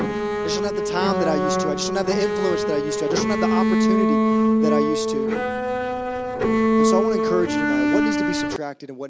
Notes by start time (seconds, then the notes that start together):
0.00 G#3
1.04 F#3
2.09 G#3
3.18 A3
5.34 B3
6.43 A3
7.45 D4